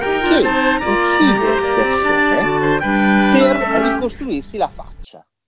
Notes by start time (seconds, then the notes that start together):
0.00 D#4 G4 A#4 G5
0.20 D4 F4
0.41 C4 D#4 C5 A5
0.78 A#3 F4 D5 A#5
1.20 G3 G4
1.38 A3 C5
1.59 A#3 D5
1.82 C4
2.02 D4 A5
2.40 D3 F#4
2.61 C5
2.80 G3 D4 B4 G5
3.39 E5
3.59 A3 C#4 A4
3.81 G4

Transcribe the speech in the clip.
che uccide persone per ricostruirsi la faccia.